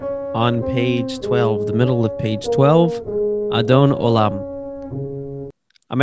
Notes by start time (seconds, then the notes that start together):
0.00 C#4
0.60 C4
1.21 G#3
1.81 C#4
2.44 A#3
3.06 G#3
3.68 C#4
4.91 C#3